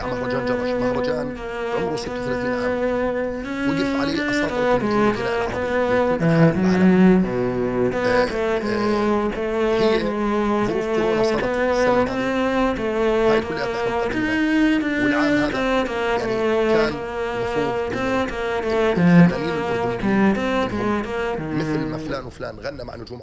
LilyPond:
\new Staff \with { instrumentName = "cello" } { \time 4/4 \tempo 4 = 87 b2 ais4 b4~ | b4 cis'4 d'8 b8 gis8 ais8 | b4 e8 fis4 b,4 b8 | a8 gis4 a4 gis4 a8~ |
a8 b4 c'4 a4 ais8~ | ais8 dis'4 d'4 c'8 ais8 a8~ | a8 ais4. c'8 ais8 a8 f8 | ais4 g8 c'8 gis8 ais8 dis4 | }